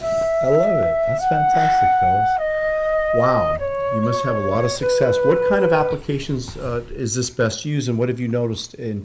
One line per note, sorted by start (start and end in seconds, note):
0.00 1.19 E5
1.19 2.38 F#5
2.38 3.58 D#5
3.58 4.78 C#5
4.80 6.00 B4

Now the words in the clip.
I love it. That's fantastic, Phyllis. Wow, you must have a lot of success. What kind of applications uh, is this best used, and what have you noticed in